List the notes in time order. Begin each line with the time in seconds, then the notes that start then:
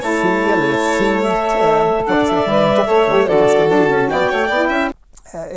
0.00 A3 E4 C#5 A5
1.22 A4 E5
2.05 D4 D5 F#5
2.26 E5
2.45 G3 B4
2.84 A3 A4 C#5
3.08 G4
3.25 D3 F#4 A4 D5
3.68 D4 A5
3.89 C#4
4.09 B3 D5 G5
4.29 A3 C#5
4.46 B3 E4 D5
4.69 C#4 E5